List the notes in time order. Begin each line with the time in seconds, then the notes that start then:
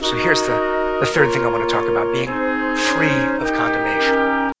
0.00 D#4 F#4 A#4 D#5
1.13 A#3 F4 C#5
2.25 C4 D#4 G#4 C5
2.83 C#4
3.40 D#4 G4 A#4
3.94 D#3 C#4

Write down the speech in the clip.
So here's the, the third thing I want to talk about being free of condemnation.